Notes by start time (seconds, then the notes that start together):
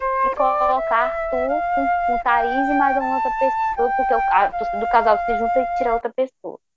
0.00 C5
0.36 D5
0.75 E5
1.48 F5
2.27 G5
2.99 A5
3.76 G5
4.51 F5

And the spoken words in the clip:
de colocar Arthur com, com Thaís e mais uma outra pessoa, porque o, a, do casal se junta e tira outra pessoa.